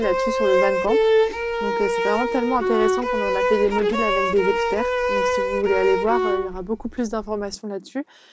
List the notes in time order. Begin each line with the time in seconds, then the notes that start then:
0.00 C5
0.86 A4
1.32 A#4
2.59 F#4
3.02 B4
3.70 A#4
3.81 G#4
3.92 C#5
4.36 A#4
4.76 B4
5.63 A#4
6.08 F#4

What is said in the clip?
là-dessus sur le Van Camp. Donc euh, c'est vraiment tellement intéressant qu'on en a fait des modules avec des experts. Donc si vous voulez aller voir, euh, il y aura beaucoup plus d'informations là-dessus.